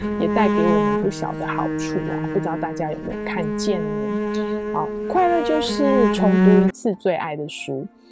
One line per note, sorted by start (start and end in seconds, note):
0.00 1.03 G#3
1.03 3.09 D#3
3.11 5.17 G#3
5.17 5.68 A#3
5.68 6.16 G#3
6.16 6.68 F#3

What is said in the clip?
也带给我们不小的好处啊，不知道大家有没有看见呢？好，快乐就是重读一次最爱的书。